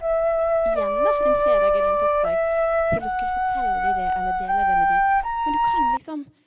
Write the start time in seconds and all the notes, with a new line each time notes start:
0.00 E5
0.75 D5
2.24 E5
2.99 F#5
4.47 G5
5.23 A#5